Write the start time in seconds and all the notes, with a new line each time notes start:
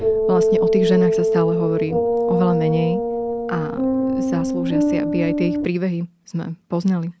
0.00 A3
1.90 A#3
3.76 C4
4.70 D4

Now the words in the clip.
vlastne o tých ženách sa stále hovorí oveľa menej a zaslúžia si, aby aj tie ich príbehy sme poznali.